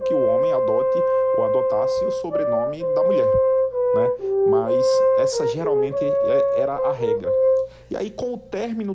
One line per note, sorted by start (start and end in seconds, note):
0.00 2.29 C5
2.29 2.76 D5
2.79 3.71 C5
3.71 4.18 B4
4.19 4.64 G4
4.64 5.32 C5
5.32 5.56 A#4
5.60 5.89 G#4
5.89 6.71 C#5
6.74 6.97 C5
6.98 7.21 A#4
7.23 7.70 C5